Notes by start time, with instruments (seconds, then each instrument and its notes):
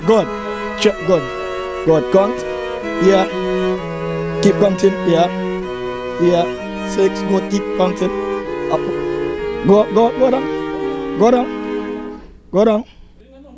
0.00 cello G#3, viola G#4, violin B4 E5
0.93 cello A#3, viola F#4, violin C#5
1.88 cello B3, violin B4 D#5
2.37 cello A#3
2.81 cello G#3, viola E4, violin E5
3.29 cello F#3, viola F#4, violin D#5
3.75 cello E3, viola G#4, violin C#5
4.69 cello F#3, viola F#4, violin A#4
5.61 cello B2, violin B4 D#5
6.56 cello G3, viola D#4, violin A#4
7.49 cello G#3, violin G#4 B4
7.98 violin G4
8.44 cello D3, viola F4, violin G#4
9.36 cello D#3, viola A#3, violin A#4
9.87 viola D#4
10.33 violin G4
10.79 viola C#4
11.25 cello G#3, viola B3, violin D#4 G#4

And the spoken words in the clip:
Good. Check. Good. Good. Count. Yeah. Keep counting. Yeah. Yeah. Six. Good. Keep counting. Up. Go. Go. Go down. Go down. Go down.